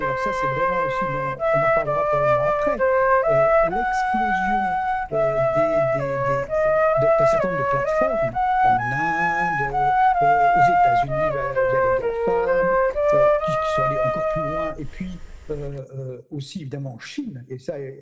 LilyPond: \new Staff \with { instrumentName = "flute" } { \time 4/4 \tempo 4 = 130 c''2. e''4 | d''2 c''4 e''4 | fis''2. e''4~ | e''4 cis''4 dis''4 e''4 |
cis''4 dis''8 e''8 fis''4 gis''4~ | gis''4 fis''4 f''2 | dis''8 cis''8 c''4 ais'4 c''4 | d''4 dis''2. | }